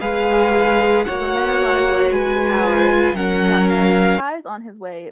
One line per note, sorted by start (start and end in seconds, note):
0.00 1.06 G#3
0.00 1.05 G#4
0.00 1.05 B4
0.00 1.04 F5
1.04 2.10 A#3
1.04 2.63 F#4
1.04 2.11 C#5
1.04 2.09 F#5
2.10 3.12 G#3
2.10 3.15 B4
2.10 3.15 G#5
2.63 3.16 F4
3.12 4.18 F#3
3.12 4.20 C#4
3.12 4.20 A#4
3.12 3.68 F#5
3.69 4.20 F5